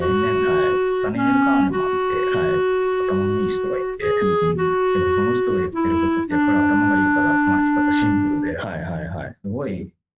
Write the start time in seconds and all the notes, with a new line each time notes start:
0.00 F#4
1.14 C#4
1.70 F#4
3.99 G#4
4.55 F#4
5.72 E4
6.27 D4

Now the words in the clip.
そうですね。はい。ダニエル・カーネマンって、はい、頭のいい人がいて、うん、でもその人が言ってることってやっぱり頭がいいから話し方シンプルで、はいはいはい、すごい